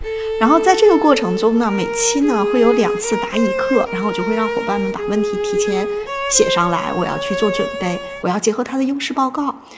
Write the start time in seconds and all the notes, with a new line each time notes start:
0.03 A4
1.66 A#4
2.21 G#4
3.02 A#4
3.31 C5
3.85 A#4
4.96 G#4
6.06 C#5
6.33 C5
6.61 C#5